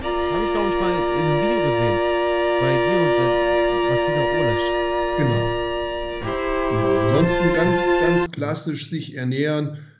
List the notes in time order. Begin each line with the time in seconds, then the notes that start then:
0.00 A#3 F4 D5 A#5
6.22 E4 G4 C5
7.22 F4 A5